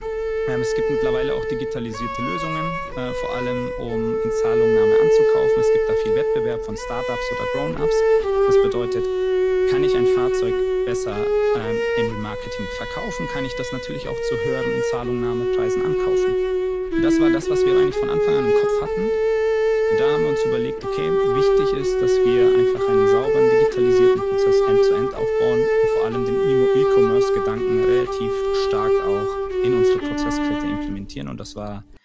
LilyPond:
\new Staff \with { instrumentName = "viola" } { \time 4/4 \tempo 4 = 62 a'2 cis''4 b'4 | a'2. b'4 | a'8 g'8 fis'2~ fis'8 gis'8 | ais'8 b'2 ais'4 fis'8~ |
fis'4. e'8 fis'8 gis'4 a'8~ | a'4. g'4 fis'4 g'8 | a'8 fis'8 g'4 a'4 g'4~ | g'8 fis'8 g'4. fis'8 d'4 | }